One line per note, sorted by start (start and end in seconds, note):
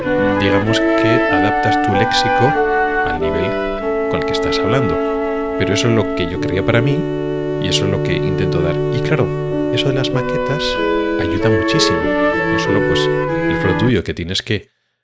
0.00 0.67 B3
0.00 0.65 D4
0.00 0.34 F#4
0.00 0.63 B4
0.34 0.65 G#4
0.65 1.26 C#4
0.65 1.28 E4
0.65 1.91 A4
0.65 1.30 E5
1.26 1.89 D4
1.26 3.79 D4
1.26 1.92 F#5
1.91 2.52 B3
1.91 2.53 B4
1.91 2.54 G5
2.52 3.15 A3
2.52 3.16 F#4
2.52 3.17 F#5
3.17 3.79 G3
3.17 3.81 B4
3.17 6.33 E5
3.79 6.31 A3
3.79 6.31 C#4
3.79 10.12 A4
6.31 9.48 D3
6.31 10.73 F#4
6.31 11.38 D5
9.50 10.11 D4
10.11 10.74 B3
10.11 11.39 B4
10.75 11.38 G#3
10.75 12.01 E4
11.38 11.69 A3
11.38 13.27 A4
11.38 12.02 C#5
11.72 12.01 G#3
12.01 12.32 F#3
12.01 12.32 D4
12.01 12.35 D5
12.32 12.65 E3
12.32 12.63 E4
12.32 12.64 C#5
12.64 13.29 D3
12.64 13.27 F#4
12.64 13.91 B4
13.27 13.91 E3
13.27 13.59 E4
13.27 13.90 G#4
13.60 13.91 D4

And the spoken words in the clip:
digamos que adaptas tu léxico al nivel con el que estás hablando. Pero eso es lo que yo quería para mí y eso es lo que intento dar. Y claro, eso de las maquetas ayuda muchísimo. No solo pues el fruto tuyo que tienes que